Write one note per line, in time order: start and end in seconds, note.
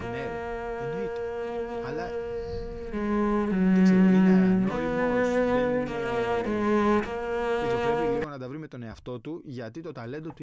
0.00 2.92 A#3
2.92 3.51 G#3
3.51 4.68 F#3
4.70 5.87 B3
5.87 6.44 A#3
6.44 7.03 G#3
7.04 8.21 A#3